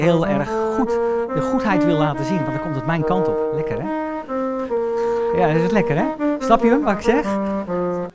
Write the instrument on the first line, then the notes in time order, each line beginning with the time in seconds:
bassoon
0.00 F3
0.22 G3
0.44 A3
0.85 A#3
1.27 C4
1.69 D4
2.13 D#4
2.99 D#3
3.82 D#4
4.27 C4
4.68 A#3
5.96 D#4
6.18 D4
6.39 C4
6.59 A#3
6.80 G#3
7.03 A#3
7.22 G3
7.66 F3